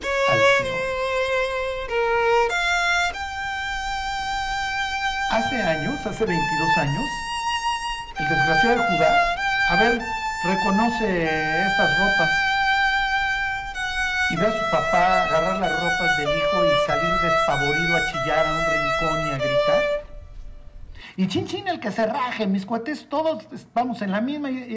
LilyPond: \new Staff \with { instrumentName = "violin" } { \time 4/4 \tempo 4 = 96 cis''4 c''2 ais'4 | f''4 g''2.~ | g''2 a''4 ais''4~ | ais''4 g''4 f''4 g''4 |
a''2 g''2~ | g''2 fis''4 e''4~ | e''4 fis''4 d''4 e''4 | fis''4 e''2 d''4 | }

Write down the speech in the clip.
al Seol. Hace años, hace 22 años, el desgraciado de Judá, a ver, reconoce estas ropas y ve a su papá agarrar las ropas del hijo y salir despavorido a chillar a un rincón y a gritar. Y chin chin el que se raje, mis cuates, todos vamos en la misma y